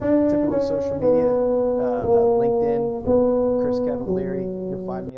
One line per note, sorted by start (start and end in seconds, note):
0.00 0.49 D4
0.49 1.00 C#4
1.00 2.02 B3
2.02 3.04 A#3
3.06 4.05 B3
4.05 5.07 F#3